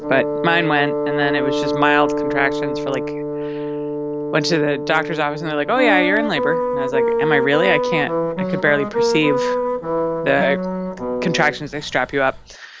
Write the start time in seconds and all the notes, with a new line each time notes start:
0.00 D3
5.74 D4
6.34 B3
6.91 A#3
7.49 B3
8.05 E3
8.35 F#3
8.62 G#3
8.93 A#3
9.20 B3
9.82 E3
10.37 F#3
10.96 B2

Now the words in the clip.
But mine went, and then it was just mild contractions for like, went to the doctor's office and they're like, oh, yeah, you're in labor. And I was like, am I really? I can't, I could barely perceive the contractions. They strap you up.